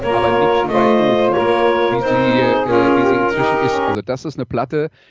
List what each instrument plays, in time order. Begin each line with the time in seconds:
0.00 double bass A#3, saxophone A#4, clarinet C#5
0.06 saxophone F4
0.67 double bass A3, saxophone F4 C5, clarinet D#5
1.30 saxophone A#4, clarinet C#5
1.38 double bass A#3
2.00 double bass C4, saxophone D#4, clarinet C5
2.35 saxophone G#4
2.66 double bass C#4, saxophone F4, clarinet A#4
2.98 saxophone G4
3.15 saxophone F4
3.31 double bass D#4, saxophone D#4 G4
3.67 saxophone C#4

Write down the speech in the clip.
Aber nicht so weit oben, wie sie, äh, wie sie inzwischen ist. Also das ist eine Platte,